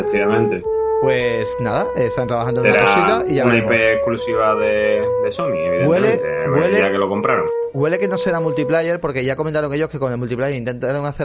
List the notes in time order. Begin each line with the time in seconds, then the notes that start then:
0.00 G#4
0.62 A4
1.19 B4
2.38 A#4
2.96 F#4
3.56 C#5
4.16 B4
4.44 A#4
4.76 B4
5.34 C#5
5.94 B4
7.12 A#4
7.74 B4